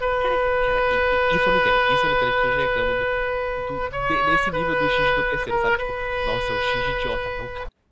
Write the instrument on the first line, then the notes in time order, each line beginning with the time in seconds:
oboe
0.00 B4
3.92 C#5
4.52 B4
5.49 A#4
5.78 B4